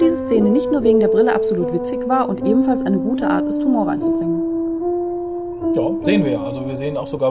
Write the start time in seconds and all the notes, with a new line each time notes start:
0.00 C4
0.39 B3
0.82 A3
1.59 B3
2.40 C4
3.19 D4
4.00 E4
4.80 F4
5.61 E4
6.03 D4
6.37 C#4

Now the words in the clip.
diese Szene nicht nur wegen der Brille absolut witzig war und ebenfalls eine gute Art ist, Humor reinzubringen. Ja, sehen wir ja. Also wir sehen auch sogar